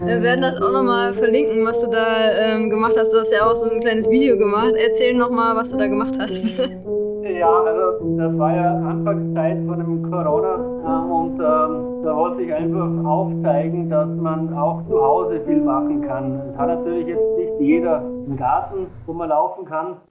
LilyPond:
\new Staff \with { instrumentName = "tuba" } { \time 4/4 \tempo 4 = 105 f4 g4 a4 ais4~ | ais4 a4 ais4 a8 g8 | a4 b4 c'4 fis4 | gis4 a4 e2~ |
e2 a8 b8 c'4 | b2 e2~ | e2 a4 d'4 | cis'4 b4 a4 b4 | }